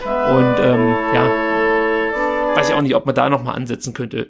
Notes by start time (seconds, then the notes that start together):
0.00 G#3 B3 B4 E5
0.35 D5
0.70 A3 E4 A4 C#5
2.11 B3 D4 D5
2.46 G#4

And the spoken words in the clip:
Und ähm, ja, weiß ich auch nicht, ob man da noch mal ansetzen könnte.